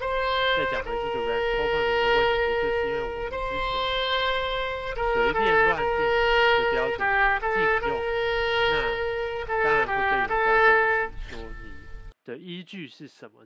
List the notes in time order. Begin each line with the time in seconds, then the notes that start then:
0.00 C5
0.85 A#4
3.31 C5
4.96 A#4
5.33 A4
5.76 A#4
6.99 G4
7.41 A4
7.81 A#4
9.48 A4
9.87 G4
10.29 A4